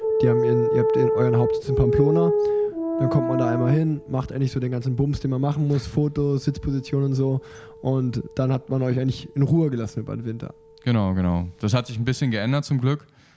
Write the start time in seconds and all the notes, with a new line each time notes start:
0.00 A4
1.65 G#4
2.71 E4
3.79 A4